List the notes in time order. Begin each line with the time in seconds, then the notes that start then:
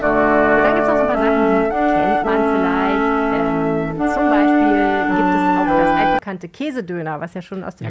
0.00 D3 A3 F#4 D5
1.11 A3 C#4 A4 E5
1.69 D4 F#5
2.23 A3 C#4 E5
3.96 D4 F#5
5.07 F#3 A5
5.65 E3 B4 G5